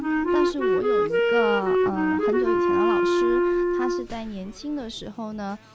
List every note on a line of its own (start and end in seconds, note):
0.00 0.24 D#4
0.24 0.51 F4
0.58 0.80 F#4
0.80 1.07 G#4
1.09 1.62 A#4
1.62 1.89 F#4
1.91 2.18 D#4
2.18 2.32 G#4
2.32 2.43 F#4
2.43 4.05 F4